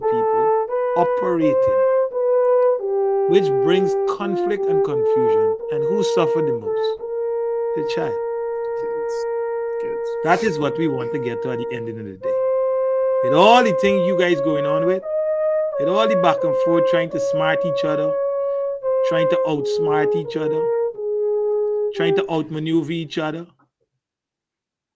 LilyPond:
\new Staff \with { instrumentName = "horn" } { \time 4/4 \tempo 4 = 86 a'4 b'4 c''4 b'4 | g'2 f'8 g'8 a'4 | ais'4. a'8 ais'2~ | ais'1~ |
ais'4. c''2~ c''8~ | c''8 cis''4 dis''4 cis''4 c''8~ | c''8 cis''2~ cis''8 c''4 | gis'4 ais'4 gis'4. g'8 | }